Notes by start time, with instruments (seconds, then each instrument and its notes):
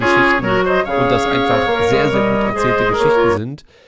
0.00 bassoon C#4, clarinet F4, oboe G#4, flute C#5
0.41 bassoon F#3, clarinet F#4, oboe A#4
0.64 oboe C5, flute D#5
0.84 bassoon C#3, clarinet G#4, oboe C#5, flute F5
1.26 bassoon C#4
1.48 bassoon C4
1.66 bassoon A#3, clarinet A#4
1.90 bassoon G#3
2.11 bassoon G3, flute D#5
2.52 bassoon G#3, clarinet G#4, oboe C5
2.92 bassoon A#3, oboe A#4, flute C#5
3.14 clarinet F4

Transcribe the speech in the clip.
Geschichten und das einfach sehr, sehr gut erzählte Geschichten sind,